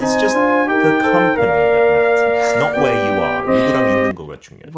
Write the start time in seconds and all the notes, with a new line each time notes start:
0.00 C4 D#4 C5 G#5
0.32 D4 F4
0.66 D#4 G4 A#4 G5
1.02 A4 C5
1.34 A#3 A#4 D5 F5
2.73 B3 G4 G5
3.44 C4 C5 D#5